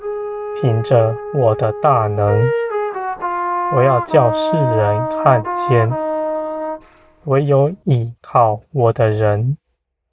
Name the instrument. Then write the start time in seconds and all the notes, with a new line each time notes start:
trombone
0.00 G#4
2.27 A#4
2.70 G#4
2.94 F#4
3.21 F4
4.08 D#4
5.44 F4
5.89 D#4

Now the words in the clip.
凭着我的大能。我要叫世人看见，唯有倚靠我的人，